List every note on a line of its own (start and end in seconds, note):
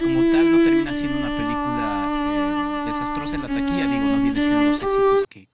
0.00 0.85 E4
0.85 3.46 D4
3.47 4.34 C#4
4.35 4.78 D4
4.81 5.25 G4